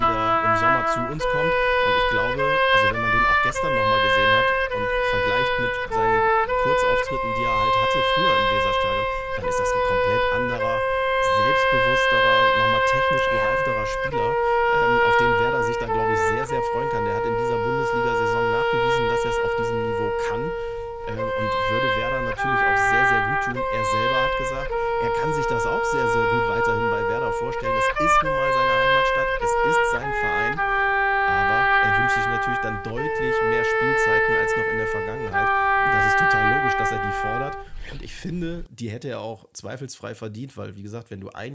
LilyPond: \new Staff \with { instrumentName = "oboe" } { \time 4/4 \tempo 4 = 51 e'4 b'4 c''8 d''8 c''4 | b'4 a'8 b'8 c''2 | b'4 c''2. | ais'4. a'8 ais'2~ |
ais'2 c''4 g'4 | c''4 ais'2~ ais'8 c''16 d''16 | c''4 ais'8 gis'8 g'2 | a'2 g'2 | }